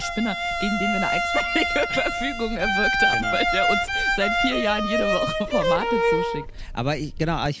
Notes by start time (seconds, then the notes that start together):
0.00 F5
2.59 G5
3.22 F5
3.87 G5
4.20 F5
4.51 D#5
5.50 D5
5.62 C5
5.79 A#4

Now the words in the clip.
Spinner, gegen den wir eine einstweilige Verfügung erwirkt haben, Genau. weil der uns seit vier Jahren jede Woche Formate zuschickt. Aber ich, genau, ich